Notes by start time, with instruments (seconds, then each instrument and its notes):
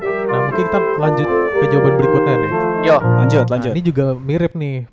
0.00 tuba G3, trombone G4, horn A#4, trumpet E5
0.27 trombone F4, trumpet D5
0.50 tuba A3, trombone E4, horn A4, trumpet C5
0.75 horn G4
0.97 tuba A#3, trombone D4, horn F4, trumpet D5
1.26 tuba A3, trombone C4
1.51 tuba G3, trombone A#3, horn G4
1.78 tuba F3
2.01 tuba D#3, trumpet C5
2.49 tuba F3, trombone A3, horn F4
2.73 horn D#4
2.99 tuba A#2, trombone F3, horn D4, trumpet A#4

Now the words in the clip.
Nah, mungkin kita lanjut ke jawaban berikutnya nih. lanjut Nah, lanjut ini juga mirip nih.